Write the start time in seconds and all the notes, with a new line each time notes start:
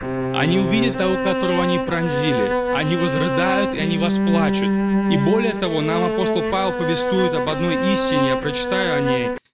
0.01 C3
0.94 C4
1.87 B3
2.80 C4
3.78 G3
5.62 A3
6.54 B3
7.49 C4
8.42 B3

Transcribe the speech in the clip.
Они увидят того, которого они пронзили. Они возрыдают, и они восплачут. И более того, нам апостол Павел повествует об одной истине, я прочитаю о ней,